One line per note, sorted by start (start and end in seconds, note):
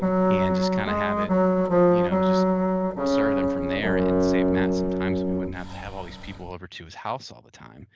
0.00 0.85 F#3
0.85 1.27 G#3
1.28 1.69 F#3
1.69 2.09 F3
2.09 2.94 F#3
2.95 3.80 C#3
3.81 5.50 F#2